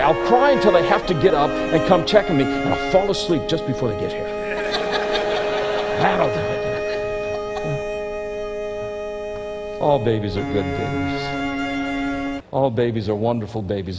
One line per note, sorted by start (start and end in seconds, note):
0.00 1.04 A#3
0.00 1.02 F4
0.00 1.03 A#4
0.00 1.02 C#5
1.02 2.08 C4
1.02 2.06 D#4
1.02 12.40 G#4
1.02 2.05 D#5
2.07 3.10 C#4
2.07 3.11 C#4
2.07 3.10 F5
3.10 10.34 G#3
3.10 10.35 C4
3.10 10.34 D#5
10.34 11.39 C#3
10.34 12.40 C#4
10.34 12.40 F5
11.39 12.40 C#4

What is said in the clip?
I'll cry until they have to get up and come check on me, and I'll fall asleep just before they get here. That'll do it. All babies are good babies. All babies are wonderful babies.